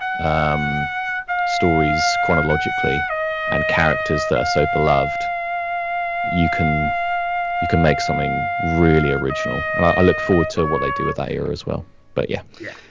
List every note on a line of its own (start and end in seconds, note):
0.00 1.24 F#5
1.27 2.48 F5
2.48 3.09 F#5
3.09 4.33 D#5
4.34 9.28 F5
9.28 10.52 D#5
10.56 11.18 C#5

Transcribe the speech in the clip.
um, stories chronologically and characters that are so beloved, you can you can make something really original, and I, I look forward to what they do with that era as well. But yeah, yeah.